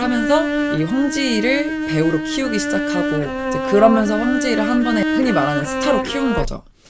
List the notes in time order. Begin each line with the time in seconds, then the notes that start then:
0.00 D4
0.79 D#4
2.41 D4
3.24 C4
4.04 D4
4.81 D#4
5.26 D4
5.64 C4
6.07 A#3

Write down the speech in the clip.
하면서 이 황지희를 배우로 키우기 시작하고 이제 그러면서 황지희를 한 번에 흔히 말하는 스타로 키운 거죠.